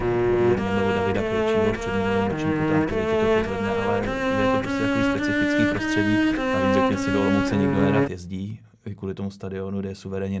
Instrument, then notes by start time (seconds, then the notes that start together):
cello
0.00 A#2
0.57 A#3
1.16 A3
1.75 A#3
2.31 D#3
2.90 A3
3.44 A#3
4.06 C4
4.64 C#4
5.18 D4
5.77 D#4
6.36 C4
6.93 C#4
7.51 C#3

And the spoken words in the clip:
odledněme od Davida Krejčího před minulým ročníku tam, který ti to pozvedne, ale že je to prostě takový specifický prostředí. Navíc řekně si do Olomouce nikdo nerad jezdí, i kvůli tomu stadionu, kde je suverénně